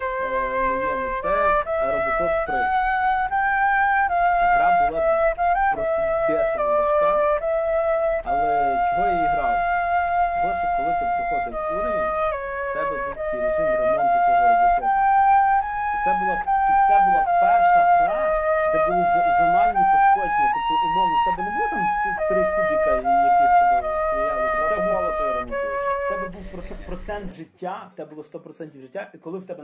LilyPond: \new Staff \with { instrumentName = "flute" } { \time 4/4 \tempo 4 = 73 c''4. d''8 e''4 fis''4 | g''4 f''4 e''8 f''16 g''16 e''4 | d''4 e''4 f''2~ | f''2 dis''4 cis''4 |
dis''4 f''4 g''4 gis''4 | g''4 f''4 dis''4 f''4 | g''8 gis''8 ais''4 gis''4 dis''4 | f''4 dis''2 cis''4 | }